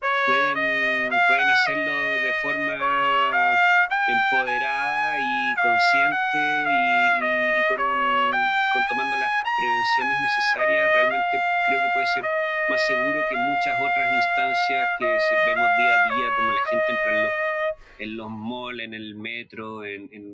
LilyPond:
\new Staff \with { instrumentName = "trumpet" } { \time 4/4 \tempo 4 = 108 cis''4 dis''4 f''8 fis''8 dis''4~ | dis''4 cis''4 f''4 g''4 | gis''2 f''4 fis''4 | f''4 dis''4 cis''4 g''4 |
gis''4 ais''4 gis''4 dis''4 | f''2 dis''2 | f''2. dis''4 | f''4 cis''4 dis''2 | }